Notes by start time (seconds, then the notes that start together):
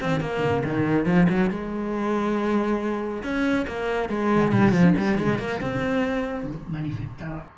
0.00 C4
0.20 A#3
0.64 D#3
1.05 F3
1.29 F#3
1.50 G#3
3.23 C#4
3.67 A#3
4.09 G#3
4.51 G3
4.71 F3
4.97 G3
5.18 G#3
5.38 A#3
5.61 C4